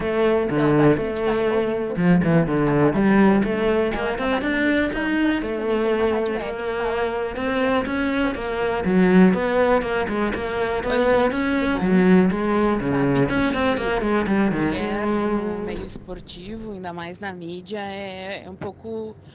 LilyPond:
\new Staff \with { instrumentName = "cello" } { \time 4/4 \tempo 4 = 122 a4 d4 a2 | f8 e8 d4 g4 a4 | ais8 c'8 d'4 dis'4 a4~ | a4 ais2 c'4 |
cis'4 ais4 fis4 b4 | ais8 gis8 ais4 b4 cis'4 | fis4 gis4 cis4 cis'8 c'8 | ais8 gis8 g8 dis8 gis2 | }